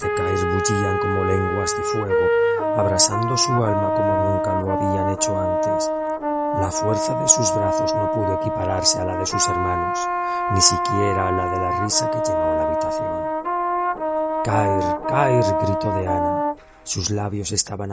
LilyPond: \new Staff \with { instrumentName = "trombone" } { \time 4/4 \tempo 4 = 116 gis'1 | ais'4 dis'4 f'4 dis'4~ | dis'4 d'4 dis'2 | d'4 dis'2.~ |
dis'2 f'2~ | f'2. dis'4~ | dis'2 f'4 dis'4 | d'4 dis'2 d'4 | }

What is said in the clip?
de Cair bullían como lenguas de fuego, abrasando su alma como nunca lo habían hecho antes, la fuerza de sus brazos no pudo equipararse a la de sus hermanos, ni siquiera a la de la risa que llenó la habitación. Cair, Cair, gritó de Ana. Sus labios estaban